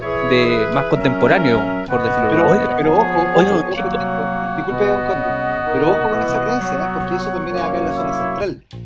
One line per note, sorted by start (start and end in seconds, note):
0.00 0.94 E3
0.00 0.95 G#4
0.00 0.47 C#5
0.00 1.88 E5
0.47 0.94 B4
0.94 1.87 F#3
0.94 1.86 C#4
0.94 1.88 A#4
1.86 3.73 B3
1.86 2.81 B3
1.86 2.81 F#4
1.86 2.82 D#5
2.81 3.75 F3
2.81 3.75 G#4
2.81 4.70 C#5
3.73 4.66 F#3
3.73 4.67 A#3
3.73 7.94 F#4
4.66 5.12 B2
4.66 7.50 B3
4.66 6.57 D#5
5.13 5.60 C#3
5.64 6.08 D#3
6.08 6.55 E3
6.57 7.48 F#3
6.57 8.42 C#5
7.48 8.42 F#2
7.48 8.42 A#3
7.94 8.41 E4